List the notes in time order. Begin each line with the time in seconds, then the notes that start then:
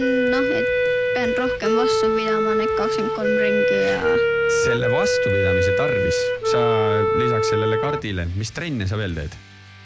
0.00 B4
1.61 A4
3.20 B4
4.00 A#4
4.79 B4
6.41 A4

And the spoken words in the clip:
noh, et pean rohkem vastu pidama need kakskümmend kolm ringi ja selle vastupidamise tarvis sa lisaks sellele kardile, mis trenne sa veel teed?